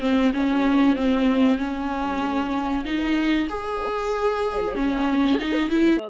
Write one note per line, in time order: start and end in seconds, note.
0.00 0.32 C4
0.33 0.96 C#4
0.96 1.58 C4
1.58 2.84 C#4
2.84 3.47 D#4
3.49 4.75 G#4
4.75 5.38 C#4
5.38 5.70 D#4
5.70 5.99 E4